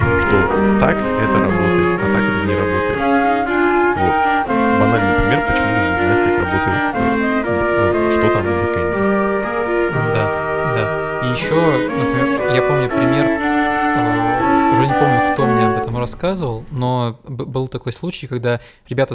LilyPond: <<
  \new Staff \with { instrumentName = "flute" } { \time 4/4 \tempo 4 = 121 ais'2 c''4 cis''4~ | cis''4 c''4 f''4 gis''4 | g''4 f''2.~ | f''4 g''4 f''8 dis''8 d''4 |
dis''4 d''2. | dis''2. b'4 | cis''4 d''4 e''4 fis''4~ | fis''8 g''8 a''4 g''4 fis''4 | }
  \new Staff \with { instrumentName = "trumpet" } { \time 4/4 f'4 dis'2 gis'4 | ais'4 gis'2 f'4 | ais'4 c''4 ais'2~ | ais'2 c''4 ais'4 |
c''4 ais'2.~ | ais'2. b'4 | cis''4 b'4 a'2~ | a'2 d''4 cis''4 | }
  \new Staff \with { instrumentName = "viola" } { \time 4/4 cis'8 c'8 ais4 c'4 f'4 | dis'2 cis'8 dis'8 f'4 | dis'8 d'8 c'4 d'4 dis'4 | f'4 dis'8 d'8 c'4 f'4~ |
f'2 g'4 gis'8 f'8 | g'2. dis'4 | cis'4 fis'4 e'4 d'4~ | d'4 e'4 d'4 fis'4 | }
  \new Staff \with { instrumentName = "double bass" } { \time 4/4 ais8 gis8 g4 gis8 g8 f4 | g4 gis4 cis'4 d'4 | dis'4 a4 ais4 c'4 | d'4 dis'4 a4 ais4 |
a4 ais4 g4 ais4 | dis2. gis4 | ais4 b4 cis'4 d'4~ | d'4 cis'4 b4 a4 | }
>>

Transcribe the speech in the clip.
что так это работает, а так это не работает. Вот. Банальный пример, почему нужно знать, как работает, э, ну, что там на бэкэнде. Да, да. И еще, например, я помню пример, э, уже не помню, кто мне об этом рассказывал, но был такой случай, когда ребята